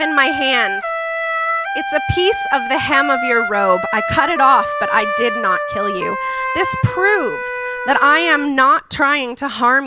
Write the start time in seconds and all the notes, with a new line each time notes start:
0.00 G5
0.82 E5
1.65 G5
2.90 F5
3.53 E5
4.34 D5
6.00 C5
6.84 B4